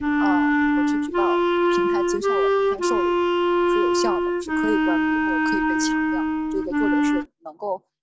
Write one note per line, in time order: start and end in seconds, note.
0.01 1.11 D4
1.11 2.20 F4
2.20 2.76 G4
2.78 4.45 F4
4.45 6.67 D#4
6.68 7.23 D4